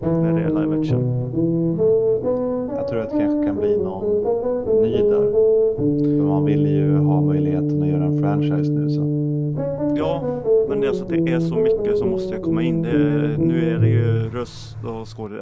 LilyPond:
\new Staff \with { instrumentName = "tuba" } { \time 4/4 \tempo 4 = 135 e4 dis4 b,4 e4 | a4 b4 cis'4 d'4 | gis8 fis8 gis8 ais8 b8 a8 gis4 | a4 d2.~ |
d1~ | d4. cis'8 d'8 cis'8 b8 a8 | gis8 fis8 e4 a8 gis8 fis4 | e4 d4 e4 a,4 | }